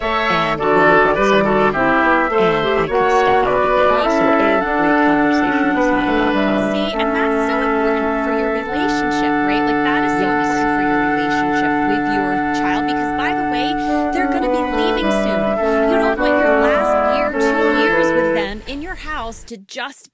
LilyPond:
<<
  \new Staff \with { instrumentName = "flute" } { \time 4/4 \tempo 4 = 104 e''4 d''2 e''4~ | e''4 fis''4 d''4 e''4 | fis''2. e''4~ | e''2. fis''4~ |
fis''1~ | fis''1~ | fis''2 e''2 | d''2 cis''4 b'4 | }
  \new Staff \with { instrumentName = "oboe" } { \time 4/4 cis''4 a'4 b'8 a'8 g'4 | c''4 cis''4 b'4 a'4~ | a'2 b'2 | a'1~ |
a'1~ | a'1~ | a'4 b'2 a'8 g'8 | fis'4 e'4 a'2 | }
  \new Staff \with { instrumentName = "clarinet" } { \time 4/4 a'4 fis'4 g'8 fis'8 e'4 | a'8 g'8 fis'2 e'4 | d'1 | cis'2. d'4~ |
d'1~ | d'1~ | d'2. cis'4 | d'8 cis'8 b4 cis'8 d'8 e'4 | }
  \new Staff \with { instrumentName = "bassoon" } { \time 4/4 a4 d4 g4 c'8 b8 | a4 ais4 b4 cis'4 | d'4. cis'8 b8 a8 g4 | a2. d4~ |
d1~ | d1 | d'8 cis'8 b8 a8 g4 a4 | b8 a8 gis4 a4 e4 | }
>>